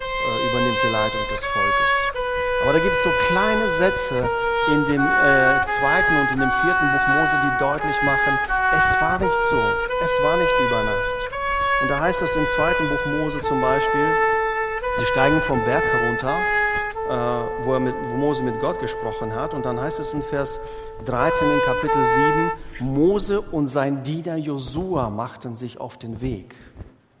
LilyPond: \new Staff \with { instrumentName = "oboe" } { \time 4/4 \tempo 4 = 85 c''2 cis''4 b'4~ | b'2 ais'4 fis'4 | gis'4 fis'2 gis'4 | fis'4 ais'4 b'2 |
cis''4 b'2 a'4~ | a'4 b'4 a'4 gis'4 | a'1~ | a'2 b'4 a'4 | }